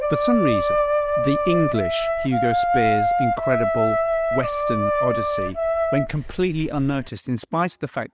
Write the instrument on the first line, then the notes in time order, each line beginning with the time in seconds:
flute
0.00 D5
1.73 E5
2.30 F5
3.37 E5
4.42 D5
5.54 E5